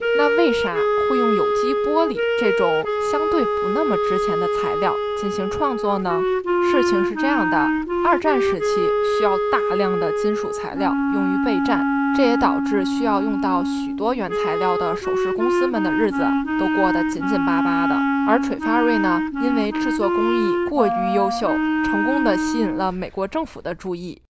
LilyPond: \new Staff \with { instrumentName = "clarinet" } { \time 4/4 \tempo 4 = 84 ais'4 gis'2 ais'4 | gis'1~ | gis'8 fis'8 f'4 dis'4 f'8 g'8 | gis'2. cis'4~ |
cis'1 | gis'4 fis'8 f'8 dis'8 cis'8 dis'4 | cis'2 dis'4 cis'8 dis'8 | f'4 ais4 dis'2 | }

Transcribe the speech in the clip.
那为啥会用有机玻璃这种相对不那么值钱的材料进行创作呢？事情是这样的，二战时期需要大量的金属材料用于备战。这也导致需要用到许多原材料的首饰公司们的日子都过得紧紧巴巴的。而垂发瑞呢，因为制作工艺过于优秀，成功的吸引了美国政府的注意。